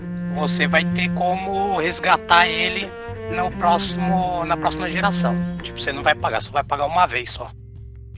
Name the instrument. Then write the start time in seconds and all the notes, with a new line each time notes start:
cello
0.00 F3
1.38 A#3
2.12 A3
2.83 A#3
3.15 A3
3.53 G3
3.87 F3
4.23 D#3
4.88 F3
5.60 A#2